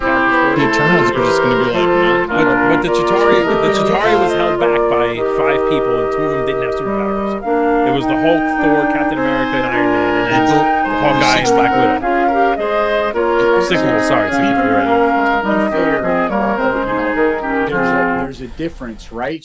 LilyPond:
<<
  \new Staff \with { instrumentName = "flute" } { \time 4/4 \tempo 4 = 105 c''1 | ais'4 d''4 dis''4 f''8 dis''8 | d''4 dis''2.~ | dis''4 f''4 g''2 |
gis''2 g''4 gis''4 | fis''4 f''4 dis''4 cis''4 | dis''4 f''2 dis''4~ | dis''8 cis''8 c''4 ais'4 gis'4 | }
  \new Staff \with { instrumentName = "oboe" } { \time 4/4 g'4 a'4 ais'4 a'4 | f'4 ais'2 c''4 | ais'1~ | ais'1 |
c''4 ais'2 c''4 | ais'4 gis'8 ais'8 c''4 ais'4 | gis'2 ais'4. g'8 | gis'8 ais'4 gis'4 g'8 f'4 | }
  \new Staff \with { instrumentName = "clarinet" } { \time 4/4 e'4. f'8 g'4 f'4 | d'4 f'4 g'4 f'4~ | f'4 g'2.~ | g'4 d'4 dis'2~ |
dis'4 f'4 dis'2 | cis'8 dis'8 f'8 g'8 gis'4 f'4 | dis'4 cis'2 dis'8 cis'8 | c'8 ais8 c'16 cis'16 dis'4 cis'8 c'4 | }
  \new Staff \with { instrumentName = "bassoon" } { \time 4/4 c'8 b8 a4 e4 f4 | ais,4 ais4 a8 g8 a4 | ais4 dis2. | g4 ais4 dis'4 d'4 |
c'4 d'4 dis'4 gis4 | ais8 c'8 cis'4 gis4 ais4 | c'4 cis'8 c'8 ais8 gis8 g8 dis8 | f8 g8 gis4 dis4 f4 | }
>>